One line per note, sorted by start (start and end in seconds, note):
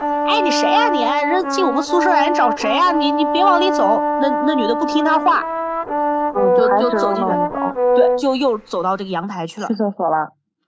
0.00 1.41 D4
1.41 1.87 C#4
1.87 2.59 D4
2.61 2.84 C#4
2.84 5.36 D4
5.39 5.87 E4
5.87 6.33 D4
6.33 6.79 B3
6.79 7.26 E4
7.26 7.50 D4
7.53 7.73 C#4
7.73 8.21 B3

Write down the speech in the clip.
：“哎，你谁呀？你这进我们宿舍来，你找谁呀？你你别往里走。”那那女的不听他话。嗯，就就走进去，对，就又走到这个阳台去了，去厕所了。